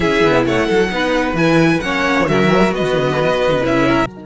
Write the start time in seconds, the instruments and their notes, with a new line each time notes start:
0.00 cello C#4, viola E4, violin G#4 E5
0.23 cello B3
0.46 cello A3, violin C#5 F#5
0.66 cello F#3, violin A4
0.90 cello B3, viola D#4, violin B4
1.33 cello E3, viola E4, violin G#5
1.80 cello A#3, viola C#4, violin C#5 F#5
2.26 cello F#3, viola F#4, violin A#4 E5
2.71 cello B3, violin B4 D#5
3.61 cello C#4, viola E4, violin E5
3.88 violin A#4